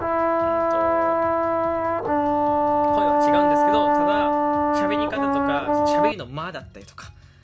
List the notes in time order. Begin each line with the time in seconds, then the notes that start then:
0.00 E4
2.06 D4
5.11 C#4
5.63 D4